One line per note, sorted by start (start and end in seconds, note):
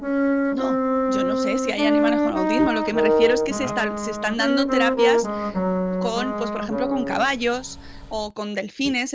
0.00 0.56 C#4
0.56 1.72 C4
1.76 2.32 D4
2.32 2.91 D#4
2.92 3.49 D#3
3.49 4.36 G#3
4.37 4.67 C#4
4.67 4.96 C4
4.96 5.22 A#3
5.22 5.51 G#3
5.53 6.12 F#3
6.14 6.68 G#3
6.68 7.26 C#3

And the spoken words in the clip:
No, yo no sé si hay animales con autismo. Lo que me refiero es que se, está- se están dando terapias con, pues por ejemplo, con caballos o con delfines.